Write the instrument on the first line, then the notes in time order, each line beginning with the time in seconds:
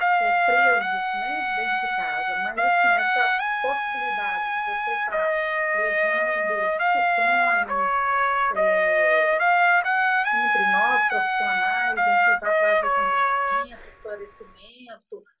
trumpet
0.00 F5
0.80 F#5
2.56 F5
2.98 F#5
3.39 G#5
5.11 D#5
6.79 F5
7.68 C#5
8.55 D#5
9.39 F5
9.84 F#5
10.24 G#5
11.09 F#5
11.96 F5
12.44 D#5
12.82 C#5